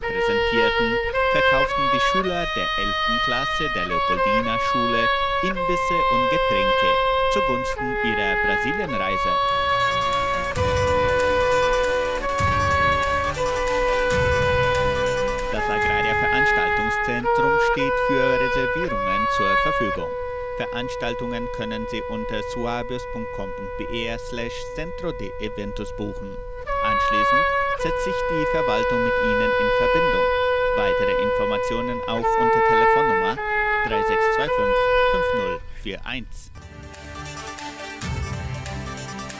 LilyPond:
\new Staff \with { instrumentName = "oboe" } { \time 4/4 \tempo 4 = 54 ais'4 c''8 cis''8 dis''4. cis''16 c''16 | cis''4 c''2 gis'4 | cis''4. b'4. cis''4 | b'2 gis'4. ais'8 |
b'4 cis''4 b'2~ | b'1 | cis''4 b'2.~ | b'4 a'4 gis'8 a'8 b'4 | }